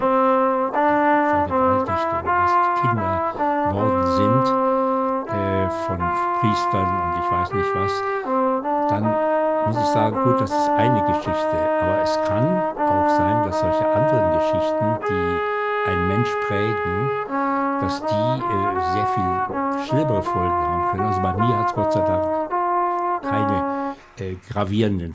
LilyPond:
\new Staff \with { instrumentName = "trombone" } { \time 4/4 \tempo 4 = 80 c'4 d'4 c'8 e'8 f'4 | e'8 d'8 c'2 e'4 | f'2 g'4 c'8 d'8 | dis'4 d'8 c'8 d'4 dis'4~ |
dis'4 d'4 dis'2 | gis'2. cis'4 | dis'8 f'8 fis'4 cis'8 dis'8 f'4 | fis'8 f'8 dis'4 f'4 cis'4 | }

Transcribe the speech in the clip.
ja, vergewaltigt oder was Kinder worden sind äh, von Priestern und ich weiß nicht was, dann muss ich sagen, gut, das ist eine Geschichte, aber es kann auch sein, dass solche anderen Geschichten, die einen Mensch prägen, dass die äh, sehr viel schlimmere Folgen haben können. Also bei mir hat es Gott sei Dank keine äh, gravierenden